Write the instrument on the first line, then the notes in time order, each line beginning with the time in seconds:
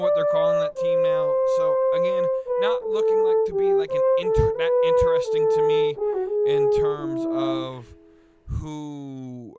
horn
0.00 D5
0.75 C5
2.45 B4
2.81 A4
3.50 G4
3.88 C5
4.22 A4
4.55 B4
5.24 A4
5.97 G#4
6.13 F#4
6.26 G#4
6.98 E4